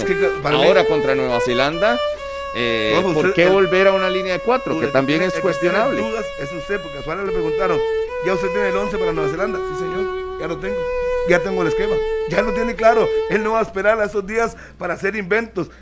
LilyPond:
\new Staff \with { instrumentName = "violin" } { \time 4/4 \tempo 4 = 141 g'4 a'2 b'8 cis''8 | d''4 cis''2. | d''2 cis''2~ | cis''1~ |
cis''4 a'2 b'4~ | b'4 a'8 g'8 fis'2~ | fis'4 b'2 a'4~ | a'4 b'4 a'2 | }